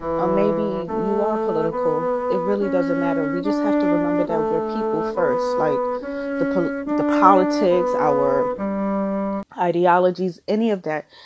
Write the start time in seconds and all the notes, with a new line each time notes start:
0.00 E3
0.87 A3
1.71 B3
2.60 C#4
3.43 D4
4.28 A3
5.14 B3
6.00 C#4
6.85 D4
7.69 B3
8.57 G3